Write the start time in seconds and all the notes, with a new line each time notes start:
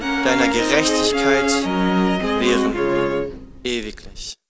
0.00 A#3 C#4 A#4 F#5
0.26 F5
0.54 C4 D#4 D#5
0.86 G#4
1.11 C#4 F5
1.63 F#3 A#4 D#5
2.18 G#3 C4 G#4
2.44 F#4
2.72 C#3 G#3 F4 C#5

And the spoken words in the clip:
deiner Gerechtigkeit wären ewiglich.